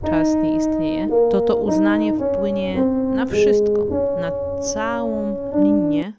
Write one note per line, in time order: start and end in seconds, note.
0.03 1.09 D#4
1.09 1.64 A#3
1.67 2.19 D#4
2.19 2.74 C#4
2.75 3.30 C4
3.31 3.86 G#3
3.90 5.52 C#4
5.52 6.03 D4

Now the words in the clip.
czas nie istnieje, to to uznanie wpłynie na wszystko, na całą linię